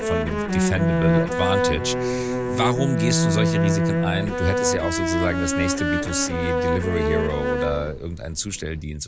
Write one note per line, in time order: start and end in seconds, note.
0.00 0.25 A3
0.29 0.49 G#3
0.49 0.74 F#3
0.77 1.27 E3
1.27 1.76 B3
1.76 2.75 B2
2.75 4.27 E3
4.29 4.79 B3
4.80 5.29 E4
5.29 5.78 C#4
5.78 6.03 D4
6.08 6.30 C#4
6.30 6.80 B3
6.81 7.30 A3
7.30 7.80 B3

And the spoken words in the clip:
von dem Defendable Advantage. Warum gehst du solche Risiken ein? Du hättest ja auch sozusagen das nächste B2C Delivery Hero oder irgendeinen Zustelldienst